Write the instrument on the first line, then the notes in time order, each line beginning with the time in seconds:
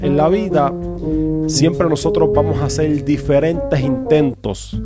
tuba
0.01 F#3
0.49 F3
1.02 D#3
1.55 C#3
2.02 G#3
2.53 C#3
3.53 C#4
3.82 C4
4.05 A#3